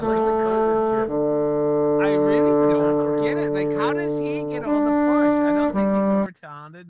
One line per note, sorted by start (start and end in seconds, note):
0.00 1.07 A3
1.07 4.62 D3
4.65 5.73 D4
5.73 6.26 G3